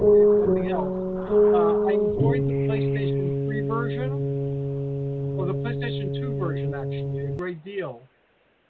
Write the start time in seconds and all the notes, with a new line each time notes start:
0.00 G#3
0.45 F#3
1.28 G#3
2.19 C#3